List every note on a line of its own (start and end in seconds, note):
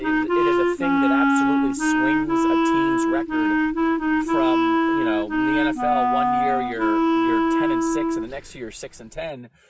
0.00 0.25 D#4
0.26 0.76 F4
0.78 1.76 C#4
1.76 2.25 D#4
2.25 3.25 E4
3.26 3.73 D#4
3.73 3.98 E4
3.98 4.23 D#4
4.25 5.25 E4
5.26 5.74 D#4
5.74 6.74 B3
6.76 8.26 E4